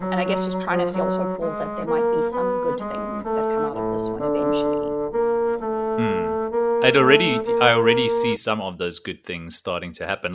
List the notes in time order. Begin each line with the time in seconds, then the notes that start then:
0.00 F#3
0.68 F3
0.92 F#3
1.40 G#3
1.85 A#3
2.31 B3
2.79 G#3
3.23 A3
3.73 A2
4.18 D3
5.11 A#3
5.60 A3
6.50 A#3
6.96 A3
7.45 A#3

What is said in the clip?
And I guess just trying to feel hopeful that there might be some good things that come out of this one eventually. Hmm. I'd already, I already see some of those good things starting to happen.